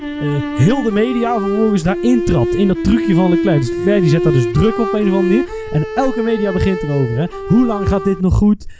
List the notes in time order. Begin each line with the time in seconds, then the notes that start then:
0.00 D4
0.89 G4
1.86 F4
2.74 E4
3.64 F4
4.54 G4
5.02 F4
5.47 A4
7.31 G4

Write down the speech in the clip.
eh, heel de media vervolgens daar intrapt. In dat trucje van Leclerc. Dus Leclerc die zet daar dus druk op een of andere manier. En elke media begint erover. Hè. Hoe lang gaat dit nog goed?